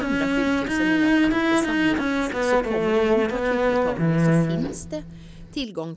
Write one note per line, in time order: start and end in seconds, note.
0.00 0.66 C#4
0.67 1.31 D#4
1.31 1.64 E4
1.64 1.97 D#4
1.97 2.30 C#4
2.32 2.64 B3
2.64 3.29 A3
3.29 3.95 B3
3.98 4.64 E3